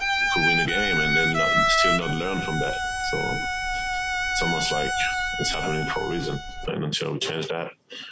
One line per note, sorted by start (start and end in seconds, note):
0.00 0.67 G5
0.68 1.34 F#5
1.34 2.00 E5
2.01 6.68 F#5